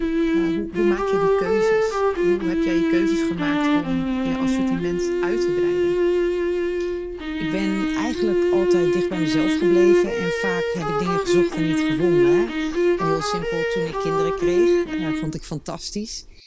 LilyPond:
\new Staff \with { instrumentName = "viola" } { \time 4/4 \tempo 4 = 125 e'4. f'8 g'4 a'4 | g'8 f'8 e'2 d'4 | c'2 f'2~ | f'2. dis'4~ |
dis'4 f'2 dis'4 | f'4 ais'4. gis'8 g'8 f'8 | dis'4 f'4 dis'8 f'8 g'8 gis'8 | ais'4 g'4 f'4 dis'4 | }